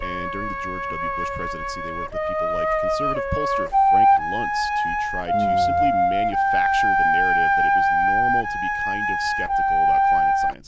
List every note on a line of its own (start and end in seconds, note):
0.00 2.09 C#5
2.11 3.14 D#5
3.14 3.67 C#5
3.71 4.18 G5
4.18 5.23 G#5
5.26 6.31 F5
6.31 8.42 G5
8.42 9.47 G#5
9.47 10.53 G5